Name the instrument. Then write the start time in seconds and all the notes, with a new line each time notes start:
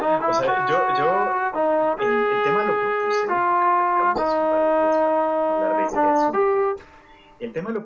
trombone
0.00 D#4
0.21 E4
0.46 F#4
1.53 D#4
1.97 G#4
3.28 F4
4.17 D#4
5.94 D4
6.33 G4